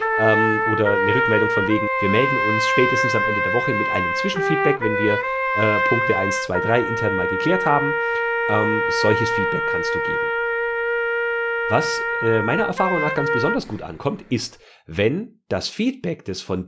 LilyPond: \new Staff \with { instrumentName = "trumpet" } { \time 4/4 \tempo 4 = 141 a'2 ais'2 | c''1~ | c''2~ c''16 g'4 b'8.~ | b'16 c''2. ais'8.~ |
ais'1~ | ais'1~ | ais'1~ | ais'2 c''4 ais'4 | }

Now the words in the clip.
ähm, oder eine Rückmeldung von wegen, wir melden uns spätestens am Ende der Woche mit einem Zwischenfeedback, wenn wir äh, Punkte 1, 2, 3 intern mal geklärt haben. Ähm, solches Feedback kannst du geben. Was äh, meiner Erfahrung nach ganz besonders gut ankommt, ist, wenn das Feedback, das von